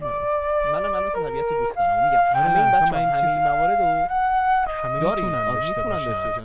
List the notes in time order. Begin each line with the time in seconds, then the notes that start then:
0.00 D5
1.14 A#4
1.75 F5
2.34 G5
2.92 F5
4.08 F#5
4.65 D#5